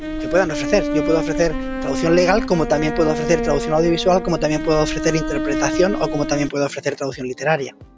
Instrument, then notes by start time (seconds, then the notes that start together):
viola
0.00 D#4
0.48 D4
1.50 C4
2.49 A#3
4.49 D#4